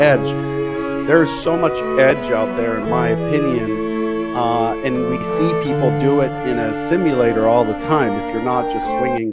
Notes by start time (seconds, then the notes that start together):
0.00 C#3 E4 G#4 C#5
0.72 C#4
1.05 A#4
1.42 B3 F#4 B4 D#5
1.79 A3
2.12 G#3 B3 E5
2.46 F#3
2.82 E3 E4 A4
3.17 G#4 D5
3.53 A3 A4 C#5
4.94 F3 A3 D5
5.32 E3
5.66 D3 D4 F5
6.36 D4
7.08 C4
7.77 A#3 A#4
8.51 G5
8.84 A3 C5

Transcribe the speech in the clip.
edge. There's so much edge out there, in my opinion. Uh, and we see people do it in a simulator all the time. If you're not just swinging